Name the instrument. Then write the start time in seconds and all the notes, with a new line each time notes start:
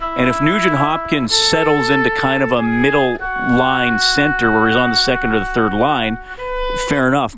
oboe
0.00 E4
1.30 A4
2.57 G#4
3.19 F#4
6.37 B4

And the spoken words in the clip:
And if Nugent Hopkins settles into kind of a middle line center where he's on the second or the third line, fair enough.